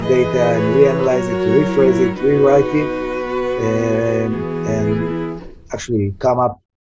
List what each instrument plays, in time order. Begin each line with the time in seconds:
0.00 cello E3, viola G#4, violin B4 D#5
0.57 violin C#5
1.07 cello F#3, viola F#4, violin A#4
1.66 viola E4
2.14 cello B2, viola D#4, violin F#4 B4
3.25 viola B3
4.32 cello E3, violin G#4
4.85 violin E4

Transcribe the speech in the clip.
data and reanalyze it, rephrase it, rewrite it, um, and actually come up